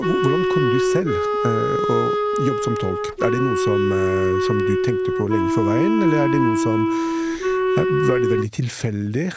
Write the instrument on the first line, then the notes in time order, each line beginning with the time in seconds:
clarinet
0.00 F#4
1.03 G#4
3.18 F#4
5.27 E4
7.39 F#4